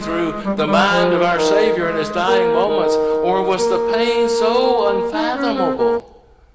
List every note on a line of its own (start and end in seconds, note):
0.00 0.43 G#3
0.44 0.55 G3
0.56 0.65 G#3
0.65 0.88 G3
0.89 1.33 F3
1.35 1.78 D#3
1.78 2.22 G#3
2.25 2.65 A#3
2.65 3.54 D#3
3.56 5.12 A#3
5.12 5.33 D#4
5.33 5.54 C#4
5.54 5.76 C4
5.77 5.99 A#3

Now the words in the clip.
through the mind of our Savior in his dying moments, or was the pain so unfathomable